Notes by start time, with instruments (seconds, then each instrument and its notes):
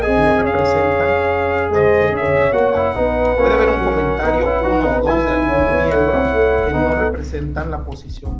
0.00 trombone G#4, horn D#5, trumpet G#5
0.06 tuba C4
0.42 tuba C#4, horn C#5, trumpet F5
1.69 tuba G#3, horn C5, trumpet D#5
2.11 tuba C#4, horn C#5, trumpet E5
2.52 tuba A#3, trombone F#4, trumpet F#5
2.75 trombone E4
2.95 tuba B3, trombone D#4, horn B4
3.36 tuba A#3, trombone C#4
3.78 tuba F#3, horn A#4
4.21 tuba B3, trombone D#4, horn B4
4.43 tuba C#4, trombone E4
4.63 tuba D#4, trombone F#4
4.82 tuba B3, trombone D#4
5.05 tuba E4, trombone E4, trumpet G#5
5.26 tuba D#4
5.46 tuba C#4, horn C#5
5.70 tuba B3
5.90 tuba A3, trumpet F#5
6.12 tuba C4
6.33 tuba A3
6.71 tuba B3, trombone D#4, horn B4
6.97 horn A4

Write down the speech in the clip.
y no representan ANFECO en realidad. Puede haber un comentario, uno o dos de algún miembro, que no representan la posición